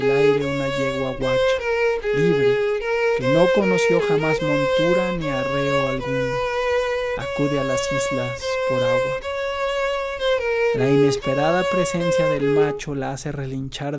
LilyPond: \new Staff \with { instrumentName = "violin" } { \time 4/4 \tempo 4 = 150 gis'4 cis''2 c''4 | ais'4 gis'2 ais'4 | c''4 ais'4 gis'8 ais'8 c''4~ | c''4 cis''2 b'4~ |
b'2 cis''2~ | cis''4 c''2 cis''4~ | cis''4. c''8 ais'4 gis'4 | cis''2 c''4 gis'4 | }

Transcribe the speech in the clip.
el aire una yegua guacha, libre, que no conoció jamás montura ni arreo alguno. Acude a las islas por agua. La inesperada presencia del macho la hace relinchar